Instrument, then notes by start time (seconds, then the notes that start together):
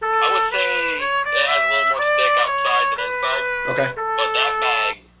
trumpet
0.01 A4
0.51 B4
0.99 C#5
1.24 D5
1.47 E5
1.97 D5
2.46 C#5
2.97 B4
3.96 A4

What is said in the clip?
I would say it has a little more stick outside than inside, Okay. but that bag